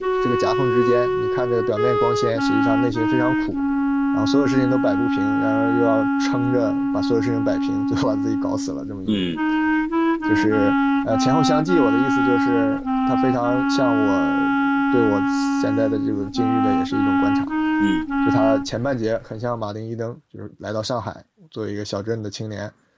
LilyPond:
\new Staff \with { instrumentName = "clarinet" } { \time 4/4 \tempo 4 = 103 fis'2. gis'4 | cis'4 dis'4 cis'2~ | cis'1~ | cis'1 |
dis'4 e'8 dis'8 cis'4 c'4 | cis'2 c'4 cis'4~ | cis'1 | c'4 cis'4 dis'4 cis'4 | }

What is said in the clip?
这个夹缝之间，你看着表面光鲜，实际上内心非常苦。然后所有事情都摆不平，然后又要撑着把所有事情摆平，最后把自己搞死了，这么一就是呃前后相继，我的意思就是他非常像我对我现在的这种境遇的也是一种观察。嗯就他前半节很像马丁伊登，就是来到上海作为一个小镇的青年